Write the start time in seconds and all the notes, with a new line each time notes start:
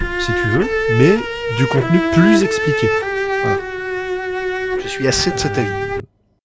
0.00 F4
0.62 A4
1.17 A#4
1.81 E4
2.42 A4
3.01 G4
3.58 F#4
4.79 G4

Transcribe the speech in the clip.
si tu veux, mais du contenu plus expliqué. Je suis assez de cet Euh, avis.